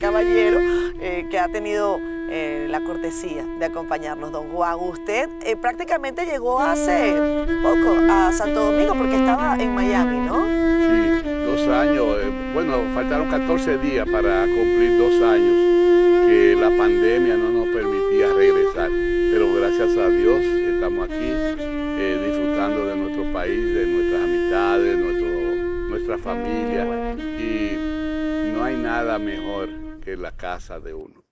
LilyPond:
\new Staff \with { instrumentName = "viola" } { \time 4/4 \tempo 4 = 64 f'4 e'2.~ | e'2. d'4 | e'4 d'8 c'8 b4 e'4 | d'4 c'2 f'4~ |
f'2. g'4 | f'2~ f'8 dis'8 d'4~ | d'4 f'2. | ais4 dis'2. | }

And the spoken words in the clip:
caballero eh, que ha tenido eh, la cortesía de acompañarnos, don Juan. Usted eh, prácticamente llegó hace poco a Santo Domingo porque estaba en Miami, ¿no? Sí, dos años. bueno, faltaron 14 días para cumplir dos años que la pandemia no nos permitía regresar. Pero gracias a Dios estamos aquí disfrutando de nuestro país, de nuestras amistades, nuestro, nuestra familia. Y no hay nada mejor que la casa de uno.